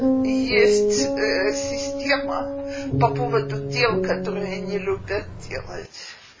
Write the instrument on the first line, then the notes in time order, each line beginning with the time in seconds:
tuba
0.00 C4
0.50 G#3
0.96 C#4
2.91 C#3
3.89 F#3